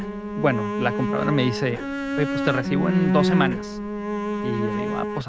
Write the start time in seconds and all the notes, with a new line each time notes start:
0.00 G#3
1.79 C#4
2.64 F#3
3.53 G#3